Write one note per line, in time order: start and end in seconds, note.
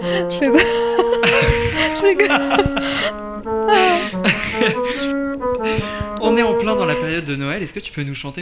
0.00 0.43 F3
0.44 1.71 A#3
1.71 2.14 D#4
2.14 2.99 C#4
2.99 3.41 G#3
3.44 3.87 A3
3.88 4.09 G#3
4.11 4.30 F#3
4.30 4.51 G#3
4.51 4.72 A3
4.72 4.94 B3
4.94 5.37 C#4
5.39 5.58 B3
5.58 5.79 A3
5.79 6.21 G#3
6.22 6.65 A#3
6.65 7.08 B3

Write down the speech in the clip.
je fais ça. je rigole. On est en plein dans la période de Noël, est-ce que tu peux nous chanter